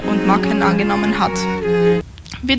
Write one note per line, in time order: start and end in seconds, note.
0.00 0.60 F#3
0.00 0.40 C4
0.00 0.41 D#4
0.00 1.22 G#4
0.40 1.80 C#4
0.40 0.77 C#4
0.60 0.81 F3
0.77 1.22 C#3
0.77 1.18 F4
1.23 1.62 F#3
1.23 1.62 F#4
1.23 1.62 A#4
1.62 2.01 F3
1.62 2.01 G#4
1.80 2.00 D#4